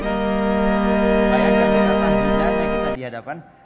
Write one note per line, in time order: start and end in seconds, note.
0.00 2.95 G3
0.00 2.95 A#3
0.00 2.95 A#4
0.00 2.95 D#5